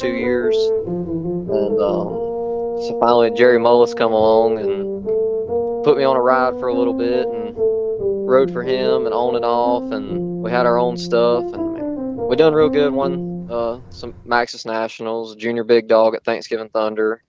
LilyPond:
\new Staff \with { instrumentName = "tuba" } { \time 4/4 \tempo 4 = 143 c'8 b8 a4 f8 e8 f8 g8 | a8 f8 ais2.~ | ais2 a4 g4 | a4 ais2 b4 |
c'4 ais4 a4 g4 | f8 g8 a4 ais4 c'4 | f2. f'8 e'8 | d'8 c'8 ais4 c'4 f4 | }